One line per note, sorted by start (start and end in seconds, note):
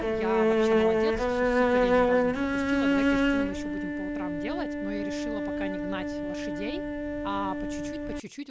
0.00 1.18 A3
1.18 2.34 B3
2.34 3.51 C#4
3.51 8.20 D4